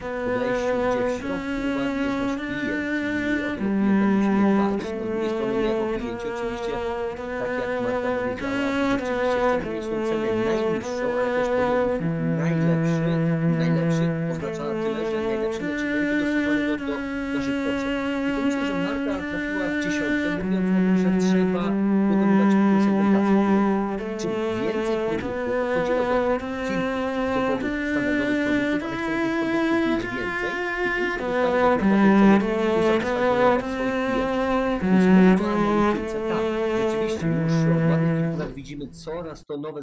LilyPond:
\new Staff \with { instrumentName = "cello" } { \time 4/4 \tempo 4 = 50 b4 cis'4 d'4 g4 | a4 ais4 b4 cis'8 b8 | a4 b4 e2 | a4 d'4 cis'2 |
d'4 fis4 g2 | a4 b4 c'4 d'4 | e'4 f'4 b8 g8 a8 b8 | c'4 fis8 gis8 a4 e4 | }